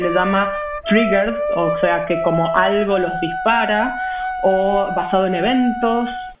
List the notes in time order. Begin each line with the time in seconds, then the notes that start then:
0.00 D5
0.83 E5
1.24 D5
2.06 E5
2.86 F#5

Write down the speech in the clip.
les llama triggers, o sea, que como algo los dispara o basado en eventos